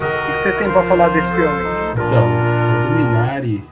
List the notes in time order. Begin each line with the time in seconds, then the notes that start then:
0.00 D#3 F#4 A#4 D#5
0.65 F3 F4 C5
1.30 A4
1.64 D#4
1.96 A#2 D4 F4 A#4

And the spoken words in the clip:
O que vocês têm para falar desse filme? Então, do Minari,